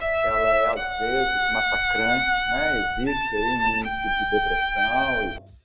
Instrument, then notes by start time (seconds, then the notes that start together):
violin
0.00 E5
0.76 F#5
3.05 A5
3.84 G5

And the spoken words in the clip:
ela é às vezes massacrante. Né? Existe aí um índice de depressão